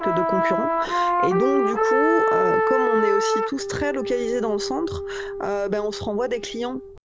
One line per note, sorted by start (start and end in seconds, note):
0.00 0.87 E4
0.87 1.30 F4
1.30 1.74 G4
1.76 3.50 A4
3.50 6.98 G4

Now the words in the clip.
que de concurrents. Et donc du coup, euh, comme on est aussi tous très localisés dans le centre, euh, ben on se renvoie des clients.